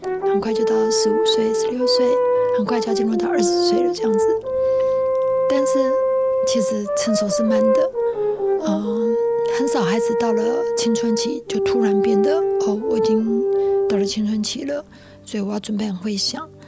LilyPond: \new Staff \with { instrumentName = "horn" } { \time 4/4 \tempo 4 = 136 fis'8 g'8 a'2. | b'2 a'8 g'8 f'4~ | f'4 a'4 c''2~ | c''2.~ c''8 d''8 |
dis''8 d''8 c''4 ais'8 gis'8 g'8 dis'8 | ais'1~ | ais'2 g'2~ | g'4 a'4 g'2 | }